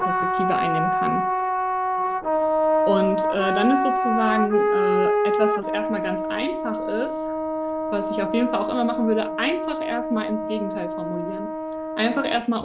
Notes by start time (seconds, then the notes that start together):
0.00 F#4
2.23 D#4
3.37 F#4
4.50 G#4
5.61 D#4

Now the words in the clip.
Perspektive einnehmen kann. Und äh, dann ist sozusagen äh, etwas, was erstmal ganz einfach ist, was ich auf jeden Fall auch immer machen würde, einfach erstmal ins Gegenteil formulieren. Einfach erstmal